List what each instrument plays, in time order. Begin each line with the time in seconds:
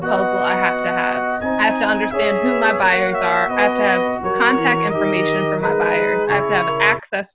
0.00 tuba B3, trombone F#4, horn D#5, trumpet F#5
1.40 tuba C4, trombone D#4, trumpet G#5
2.10 tuba C#4, trombone G#4, horn C#5, trumpet E5
2.44 tuba B3
2.80 tuba A#3, trombone F#4, trumpet F#5
3.14 trumpet E5
3.49 tuba B3, horn B4, trumpet D#5
4.22 tuba F#3, horn A#4, trumpet C#5
4.55 tuba E3
4.89 tuba D#3, trombone G4, trumpet D#5
5.59 tuba G#3, trombone D#4, trumpet B4
5.95 horn G#4
6.27 tuba C#3, trombone E4, trumpet C#5
6.65 horn A#4